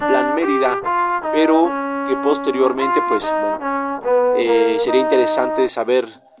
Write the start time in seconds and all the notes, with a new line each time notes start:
0.00 D4
0.41 G4
0.84 F4
1.22 D#4
1.63 C#4
2.79 F4
3.22 D#4
3.60 C#4
4.03 B3
4.47 A#3
4.86 D#4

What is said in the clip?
Plan Mérida, pero que posteriormente, pues bueno, eh, sería interesante saber